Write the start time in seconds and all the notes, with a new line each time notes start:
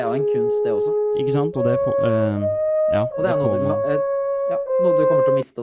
0.00 G#4
1.53 C#5
2.33 D#5
3.11 C#5
4.66 C5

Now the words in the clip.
er jo en kunst, det også. Ikke sant? Og det får eh, Ja, Og det er noe du, eh, ja, noe du kommer til å miste,